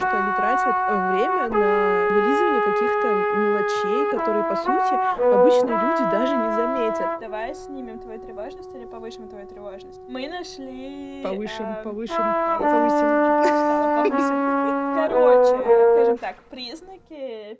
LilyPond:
\new Staff \with { instrumentName = "trombone" } { \time 4/4 \tempo 4 = 119 fis'2. gis'4~ | gis'1~ | gis'16 e'4 fis'4 b4 e'8.~ | e'2~ e'16 fis'4.~ fis'16~ |
fis'1~ | fis'1 | e'4 d'2. | cis'2 b4 ais4 | }